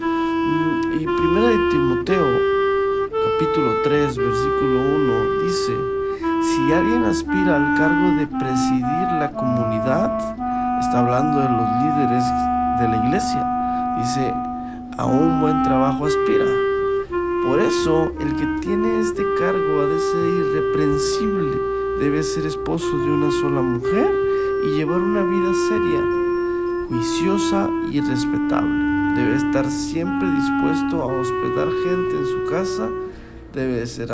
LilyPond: \new Staff \with { instrumentName = "clarinet" } { \time 4/4 \tempo 4 = 58 e'4 f'4 g'4 a'4 | g'2 e'4 d'4 | c'8 b8 a4 b2~ | b2~ b8 c'4 g'8~ |
g'8 f'4 dis'8 f'8 g'4.~ | g'2 f'4 g'4 | f'2 e'4 d'4~ | d'4 cis'4 fis'2 | }